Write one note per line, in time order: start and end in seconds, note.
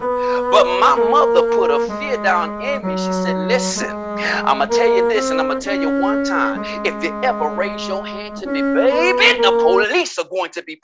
0.00 0.94 B3
0.94 1.87 A#3
1.87 2.81 G#3
2.82 3.74 F#3
3.74 4.68 G#3
4.68 5.13 A#3
5.13 5.60 C4
5.64 6.54 C#4
6.54 8.42 G#3
8.44 8.89 C#4
8.89 9.36 B3
9.37 9.84 A#3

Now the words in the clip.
But my mother put a fear down in me. She said, Listen, I'm going to tell you this, and I'm going to tell you one time. If you ever raise your hand to me, baby, the police are going to be